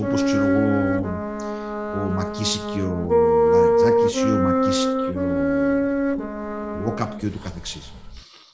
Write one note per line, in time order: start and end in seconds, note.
0.00 1.01 C#4
1.01 3.08 G#3
3.08 4.11 A#3
4.12 5.13 C4
5.13 6.17 C#4
6.17 7.20 G#3